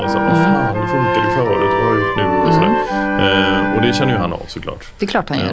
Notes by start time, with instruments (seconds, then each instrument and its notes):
0.00 bassoon G3, clarinet E4, oboe A#4, flute G5
0.70 bassoon F3, clarinet F4, oboe C5, flute A5
1.41 bassoon E3, clarinet G4, oboe D5, flute A#5
2.00 flute C6
2.14 bassoon D3, clarinet F#4, flute A5
2.52 oboe C5
2.85 bassoon G3, clarinet D4, oboe B4, flute G5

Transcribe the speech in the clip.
man säger, vad mm. fan det funkade ju förut, vad har jag gjort nu? Och, mm. eh, och det känner ju han av såklart. Det är klart han gör.